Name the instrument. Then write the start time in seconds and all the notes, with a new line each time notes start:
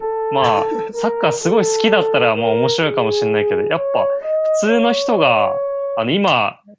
horn
0.00 A4
0.93 A#4
1.41 A4
2.34 A#4
2.82 G#4
3.74 C#5
4.21 D#5
4.66 C#5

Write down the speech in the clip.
合、まあ、 サッカーすごい好きだったらもう面白いかもしれないけど、やっぱ普通の人が、あの今、